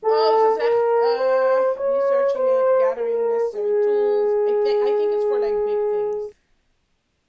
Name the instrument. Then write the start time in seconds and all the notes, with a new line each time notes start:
horn
0.03 A4
0.59 A#4
1.17 C5
1.76 C#5
2.35 C5
2.97 A#4
3.53 G#4